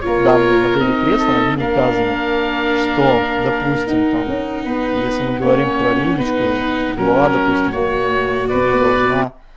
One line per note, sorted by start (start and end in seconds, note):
0.00 0.79 F4
0.00 1.18 A#4
0.00 0.77 C#5
0.06 0.80 A#3
0.79 1.57 C4
0.79 1.57 D#4
0.79 1.56 D#5
1.18 1.56 A4
1.57 3.87 A#3
1.57 3.87 D4
1.57 4.64 A#4
1.57 3.87 F5
3.87 5.40 D#4
3.87 4.25 D#4
3.87 8.47 F#5
4.27 4.65 C#4
4.64 5.41 B3
4.64 5.40 B4
5.40 6.18 A#3
5.40 6.19 C#4
5.40 6.17 C#5
6.17 6.95 B3
6.17 6.96 D#4
6.17 6.94 B4
6.96 7.73 F#3
6.96 7.72 C#4
6.96 7.71 A#4
7.71 8.50 A#3
7.71 9.24 F#4
7.71 8.48 C#5
8.47 9.24 B4
8.47 9.24 D5
8.54 9.24 B3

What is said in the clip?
данной модели кресла, они указаны. Что, допустим, там, если мы говорим про люлечку, что голова, допустим, э, не должна